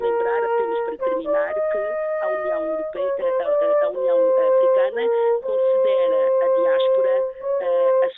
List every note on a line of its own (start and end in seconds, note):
0.00 0.98 A#4
0.99 1.24 C5
1.24 1.48 D5
1.48 2.95 D#5
2.95 3.20 C#5
3.20 3.44 C5
3.44 3.93 D5
3.94 4.92 C5
4.92 5.41 A#4
5.42 7.39 C5
7.40 7.62 C#5
7.62 8.11 C5